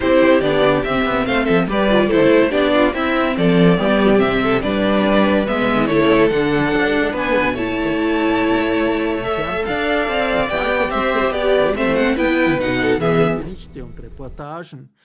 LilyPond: <<
  \new Staff \with { instrumentName = "violin" } { \time 4/4 \tempo 4 = 143 c''4 d''4 e''4 f''8 e''8 | d''4 c''4 d''4 e''4 | d''2 e''4 d''4~ | d''4 e''4 cis''4 fis''4~ |
fis''4 gis''4 a''2~ | a''2 e''4 f''4~ | f''4 g''4 e''4 d''4 | e''8 fis''8 g''4 fis''4 e''4 | }
  \new Staff \with { instrumentName = "violin" } { \time 4/4 g'2. c''8 a'8 | b'4 a'4 g'8 f'8 e'4 | a'4 g'4. a'8 b'4~ | b'2 a'2~ |
a'4 b'4 cis''2~ | cis''2. d''4~ | d''2 c''4 g'4 | c''4 b'4. a'8 gis'4 | }
  \new Staff \with { instrumentName = "viola" } { \time 4/4 e'4 d'4 c'2 | g'8 f'8 e'4 d'4 c'4~ | c'4 b4 c'4 d'4~ | d'4 b4 e'4 d'4~ |
d'2 e'2~ | e'2 a'2~ | a'4 g'2. | c'4 e'4 dis'4 b4 | }
  \new Staff \with { instrumentName = "cello" } { \time 4/4 c'4 b4 c'8 b8 a8 f8 | g4 a4 b4 c'4 | f4 g4 c4 g4~ | g4 gis4 a4 d4 |
d'4 b4 a2~ | a2. d'4 | c'4 b4 c'4 b4 | a4 b4 b,4 e4 | }
>>